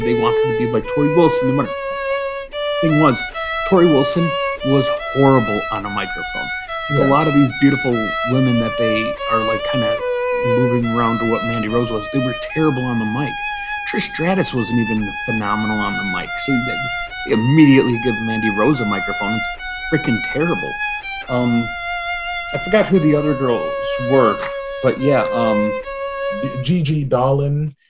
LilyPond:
\new Staff \with { instrumentName = "violin" } { \time 4/4 \tempo 4 = 72 a'4 b'4 cis''4 d''8 e''16 fis''16 | e''8 d''8 cis''8 d''8 e''4 fis''4 | e''4 fis''8 e''8 d''4 cis''8 d''8 | b'4 e''4 dis''4 gis''4~ |
gis''4. a''8 gis''8 fis''4 f''8~ | f''8 fis''16 ais''8. gis''4 f''4 fis''8~ | fis''8 gis''8. g''16 f''2 cis''8~ | cis''2 c''4 cis''4 | }